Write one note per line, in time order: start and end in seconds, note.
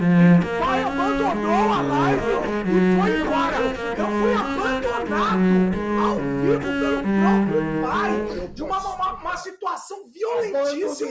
0.00 0.42 F3
0.42 0.64 A#3
0.65 0.87 C4
0.87 1.31 C#4
1.31 1.74 G#3
1.74 2.18 C#3
2.18 2.40 A#3
2.45 2.64 G#3
2.64 3.05 F#3
3.05 3.27 D#4
3.27 3.49 C#4
3.53 3.75 C4
3.75 3.96 A#3
3.96 4.40 G#3
4.41 4.61 C#4
4.61 4.83 C4
4.84 5.06 A#3
5.06 5.28 G#3
5.29 5.73 F#3
5.73 6.17 G#3
6.17 6.61 C#3
6.63 7.03 C#4
7.03 7.47 G3
7.47 7.91 D#3
7.92 8.36 G#3